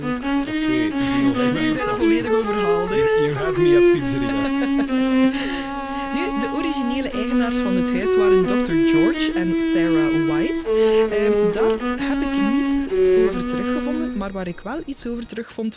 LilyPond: \new Staff \with { instrumentName = "viola" } { \time 4/4 \tempo 4 = 135 b8 cis'8 dis'4 cis'4 b8 dis'8 | gis'8 e'8 a'8 gis'4 a'4 gis'16 fis'16 | f'4 cis'2 c'4 | cis'1 |
b2 fis'4 b8 e'8~ | e'8 dis'8 e'2. | a4 gis4 a8 b8 cis'4~ | cis'4 fis4 b2 | }